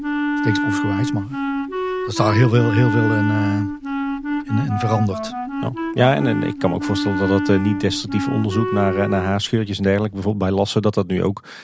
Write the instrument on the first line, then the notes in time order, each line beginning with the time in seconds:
clarinet
0.00 D4
1.28 C#4
1.68 F#4
2.11 E4
2.52 D4
3.80 C#4
4.21 D4
4.45 C#4
4.65 B3
5.09 A3
5.29 B3
5.46 C#4
5.73 E4
5.94 A3
6.14 D4
6.55 C#4
6.76 D4
8.05 C#4
8.47 F#4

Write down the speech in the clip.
steeksproefsgewijs. Maar dat is daar heel veel, heel veel in, uh, in, in veranderd. Ja, ja en, en, ik kan me ook voorstellen dat dat uh, niet destructief onderzoek naar, uh, naar haarscheurtjes en dergelijke, bijvoorbeeld bij Lassen, dat dat nu ook